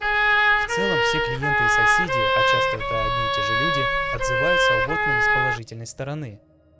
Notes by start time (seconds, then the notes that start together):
0.00 G#4
0.68 A#4
1.41 G#4
2.07 C5
2.79 C#5
4.19 C5
4.88 G#4